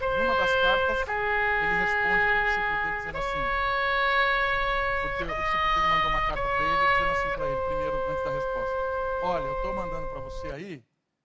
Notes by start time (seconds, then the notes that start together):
0.00 C5
1.07 G#4
3.13 C#5
5.27 D#5
6.35 C#5
7.38 C5